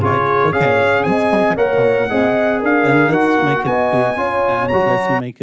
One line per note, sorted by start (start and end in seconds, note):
0.00 0.52 C#3
0.00 0.52 F4
0.00 0.52 G#4
0.00 0.52 C#5
0.52 1.04 C#4
0.52 1.56 G#4
0.52 1.06 C#5
0.52 1.03 F5
1.03 1.56 C4
1.03 1.56 D#5
1.03 1.55 G#5
1.56 2.09 A#3
1.56 2.08 A#4
1.56 2.08 C#5
1.56 2.62 F#5
2.08 2.63 C4
2.08 3.13 G#4
2.08 2.59 D#5
2.59 3.11 D4
2.59 3.63 A#4
2.59 3.12 F5
3.11 3.37 D#4
3.11 4.16 F#4
3.11 3.64 F#5
3.37 3.63 A#3
3.65 4.16 B3
3.65 4.18 D#5
3.65 4.68 G#5
4.16 4.68 C#4
4.16 4.68 F4
4.16 5.20 C#5
4.68 5.20 F#3
4.68 5.20 F#4
4.68 5.20 A#5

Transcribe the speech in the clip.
like, okay, let's contact Paulina and let's make it big and let's make